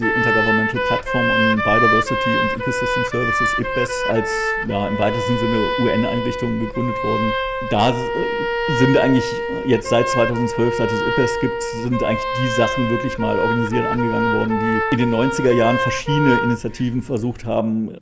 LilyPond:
\new Staff \with { instrumentName = "oboe" } { \time 4/4 \tempo 4 = 116 a'4. b'8 c''4 d''4 | c''4 b'4 d''4 c''8 b'8 | a'4 b'2.~ | b'4 c''2 ais'4~ |
ais'2. c''4 | ais'2. c''4~ | c''4. ais'4 a'8 ais'4 | a'4 ais'4 c''4 ais'4 | }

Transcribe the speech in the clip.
die, Intergovernmental Platform on Biodiversity and Ecosystem Services, IPBES, als ja, im weitesten Sinne UN-Einrichtung gegründet worden. Da äh, sind eigentlich jetzt seit 2012, seit es IPBES gibt, sind eigentlich die Sachen wirklich mal organisiert angegangen worden, die in den 90er Jahren verschiedene Initiativen versucht haben,